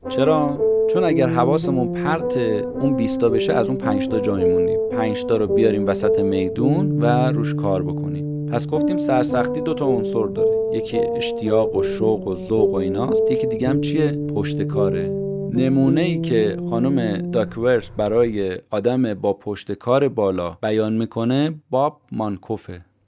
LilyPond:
\new Staff \with { instrumentName = "tuba" } { \time 4/4 \tempo 4 = 110 c'4 a4 e4 f4 | b4 c'4 g4 c'8 b8 | a4 b4 g4 a4 | d1 |
d'4 b4 g4 a4 | ais4 a8 g8 fis4 g4 | a4 d2 g4~ | g8 f8 e4 f2 | }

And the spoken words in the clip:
چرا؟ چون اگر حواسمون پرت اون 20 تا بشه از اون 5 تا جا میمونیم. 5 تا رو بیاریم وسط میدون و روش کار بکنیم. پس گفتیم سرسختی دو تا عنصر داره. یکی اشتیاق و شوق و ذوق و ایناست. یکی دیگه هم چیه؟ پشت کاره. نمونه ای که خانم داکورس برای آدم با پشت کار بالا بیان می‌کنه باب مانکوفه.